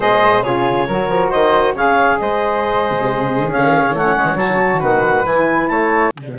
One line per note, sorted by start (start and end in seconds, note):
0.00 0.40 G#3
0.00 0.43 G#4
0.00 0.43 C5
0.00 0.42 D#5
0.40 0.84 C#3
0.40 0.87 F4
0.40 0.86 G#4
0.40 1.29 C#5
0.87 1.08 F#3
0.87 1.76 F#4
0.87 1.30 A#4
1.08 1.30 F3
1.30 1.74 D#3
1.30 1.73 C5
1.30 1.75 D#5
1.74 2.17 C#3
1.74 3.95 G#4
1.74 2.18 C#5
1.74 2.19 F5
2.19 3.47 G#3
2.19 3.52 C5
2.19 3.50 D#5
3.47 3.90 C#4
3.47 4.79 C#5
3.47 3.96 F5
3.94 4.16 A3
3.94 4.36 C#4
3.94 4.37 F#5
4.17 4.35 G#3
4.35 4.78 F#3
4.35 5.24 F#4
4.35 4.81 A5
4.79 5.25 D#3
4.79 5.67 B4
4.79 5.26 F#5
5.25 5.69 E3
5.25 6.11 E4
5.25 5.67 G#5
5.67 6.11 A3
5.67 6.11 C#5
5.67 6.11 A5